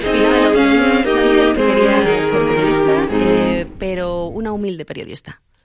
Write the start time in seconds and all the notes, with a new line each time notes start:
0.00 C4 D#4 G#4 D#5
0.53 C#4 F5
0.79 C4
1.04 A#3 D#4 G4 D#5
1.55 G#3 C4 G#4 C5
1.79 C#4
2.03 D#3 D#4 A#4
2.31 A#3
2.58 D#4 G4
2.84 C#4
3.08 G#2 C4 D#4 G#4